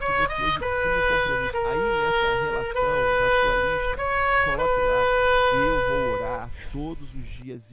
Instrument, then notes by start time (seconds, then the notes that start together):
oboe
0.00 C#5
0.28 D#5
0.61 B4
1.53 A#4
2.74 B4
3.97 C#5
4.57 B4